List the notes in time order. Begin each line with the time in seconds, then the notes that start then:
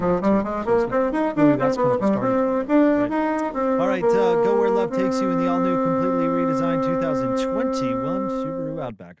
0.00 F3
0.21 G3
0.43 G#3
0.65 A#3
0.91 C4
1.12 D#4
1.36 D4
1.59 C4
1.75 B3
2.00 G3
2.20 C4
2.68 D4
3.09 D#4
3.53 C4
4.00 A#3
4.89 C4